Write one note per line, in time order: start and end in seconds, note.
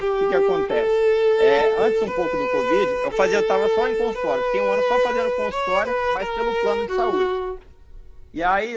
0.00 0.69 G4
0.69 2.07 A4
2.07 3.10 B4
3.11 4.14 A4
4.14 5.51 B4
5.51 5.84 C#5
5.84 6.19 B4
6.19 6.88 A#4
6.88 7.57 F#4